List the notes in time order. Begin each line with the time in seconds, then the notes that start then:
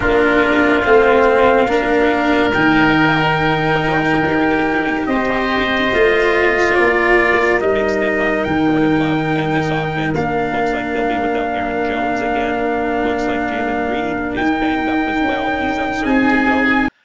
0.00 A#3 D4 F4 A#4
0.84 A3 C4 F5
1.67 A#3 D4 A#4
2.53 D#3 D#4 G5
4.22 D#4 G4
5.05 C4 C5 D#5
5.93 A3 F4
6.74 A#3 A#4 D5
7.60 G3 D#4 D#5
8.43 D#3 G5
10.14 A#3 D4 F5
14.36 D#4 G5
15.20 C#4
16.05 C4 G#4 G#5